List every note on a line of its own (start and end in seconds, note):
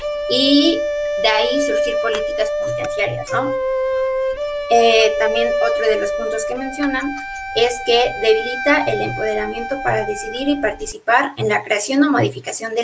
0.00 3.27 D5
3.28 4.36 C5
4.36 6.55 D5
6.56 10.92 G5